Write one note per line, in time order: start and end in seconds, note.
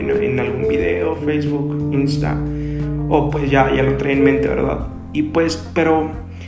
0.00 0.58 G#3
0.58 1.17 A3
1.19 3.55 D3
3.55 4.14 G#3
4.16 4.75 A3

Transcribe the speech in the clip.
en algún video, Facebook, Insta, o pues ya, ya lo trae en mente, ¿verdad? Y pues, pero